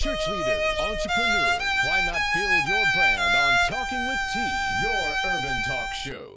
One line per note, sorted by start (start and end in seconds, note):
0.02 1.07 D#5
1.07 1.59 F5
1.59 2.12 G5
2.13 2.65 G#5
2.65 3.17 G5
3.17 3.70 F5
3.71 6.10 G5